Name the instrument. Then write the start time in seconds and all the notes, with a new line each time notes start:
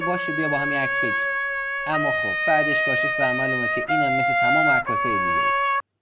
trumpet
0.00 C#5
1.92 D#5
3.88 F5
4.85 C#5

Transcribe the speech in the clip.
باشه بیا با هم یه عکس بگیر اما خب بعدش کاشف به عمل اومد که اینم مثل تمام عکاسای دیگه بود.